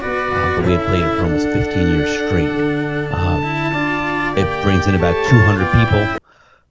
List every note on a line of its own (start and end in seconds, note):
0.00 0.62 B3
0.00 0.62 F#4
0.00 0.62 B4
0.00 0.62 D5
0.62 1.24 C#4
0.62 1.26 E4
0.62 3.72 A4
0.62 1.23 E5
1.23 2.49 D4
1.23 3.42 D4
1.23 3.09 F#5
2.50 3.72 D3
3.10 4.33 A5
3.42 3.73 E4
3.72 4.33 D4
3.72 4.33 F4
3.72 4.96 D5
4.33 4.96 A#3
4.33 5.26 G4
4.33 4.97 G5
4.98 5.59 A3
4.98 5.58 C#5
4.98 5.59 A5
5.31 5.86 F4
5.58 5.89 B3
5.58 5.89 D5
5.58 6.18 G5
5.86 6.18 C#4
5.86 6.17 E4
5.86 6.18 E5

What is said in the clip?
Um, but we had played it for almost 15 years straight. Uh, it brings in about 200 people.